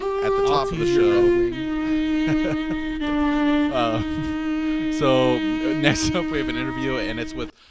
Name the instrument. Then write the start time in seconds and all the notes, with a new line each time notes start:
viola
0.00 G4
0.76 F4
1.51 D#4
3.00 D4
3.73 D#4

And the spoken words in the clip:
at the I'll top of the tease your show. Red Wing. Uh, so next up, we have an interview, and it's with